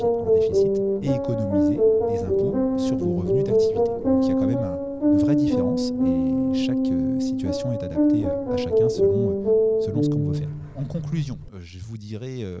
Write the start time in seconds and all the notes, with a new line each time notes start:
0.00 A#3
0.25 A3
0.51 G3
1.05 C#4
1.50 D4
1.77 A3
2.00 A#3
2.27 G3
2.52 C4
3.00 F3
3.26 G3
3.48 A3
3.75 A#3
4.04 C4
4.51 C#4
5.00 D4
5.50 B3
5.98 C4
7.45 C#4
7.95 D4
8.22 C#4
8.46 B3
8.70 A3
8.97 G3
9.44 A3
9.92 D3